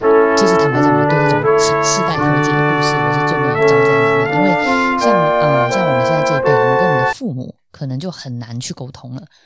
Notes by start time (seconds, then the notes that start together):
0.01 A3 C#4 E4 A4
0.71 D3 D4 F#4
1.08 G#4 B4
1.41 A3 E4 A4 C#5
2.13 D3 F#4 D5
3.54 A3 C#4 E5
4.25 D4 F5
4.64 C4 F4
5.00 A#3 D5 G5
5.69 E4 C5
6.42 A3 F#4 A5